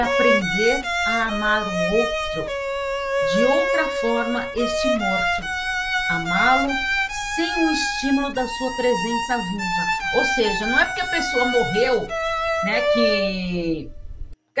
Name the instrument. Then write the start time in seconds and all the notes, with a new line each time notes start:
violin
0.04 C#5
0.41 F#5
0.83 F5
1.28 D#5
2.47 C#5
4.57 D#5
4.99 F5
5.41 F#5
6.25 F5
6.68 G5
7.08 G#5
8.35 A#5
9.58 A5
10.00 G5
10.43 A5
10.62 G5
10.83 F#5
12.09 E5
12.71 D5